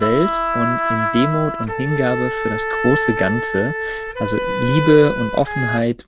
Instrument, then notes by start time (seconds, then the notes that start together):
oboe
0.00 E4
1.67 A4
4.15 B4
5.45 G#4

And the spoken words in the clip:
Welt und in Demut und Hingabe für das große Ganze. Also Liebe und Offenheit